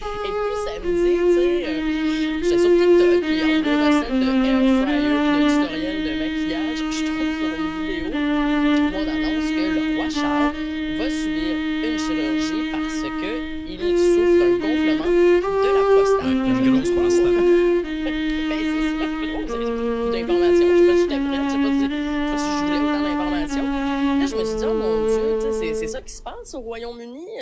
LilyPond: \new Staff \with { instrumentName = "viola" } { \time 4/4 \tempo 4 = 74 gis'4 f'4 dis'4 f'4 | dis'8 d'8 c'4 d'4 dis'4~ | dis'2 d'4 dis'4~ | dis'8 d'8 dis'2.~ |
dis'4 f'4 dis'8 f'8 g'4 | c'8. f'4~ f'16 dis'2 | ais4 f'4 cis'4 d'4~ | d'4 cis'4 a2 | }